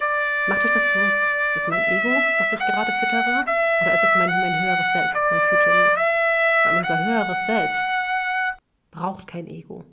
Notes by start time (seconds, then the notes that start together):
0.00 D5
1.71 E5
2.59 F#5
3.46 E5
4.28 F#5
5.14 D5
5.96 E5
6.83 F#5